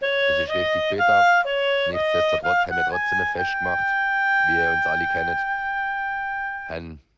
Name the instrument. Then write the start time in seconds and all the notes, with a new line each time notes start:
clarinet
0.01 C#5
0.48 D#5
0.97 F5
1.45 C#5
1.92 D#5
2.42 F5
2.69 F#5
2.91 G#5
3.36 G5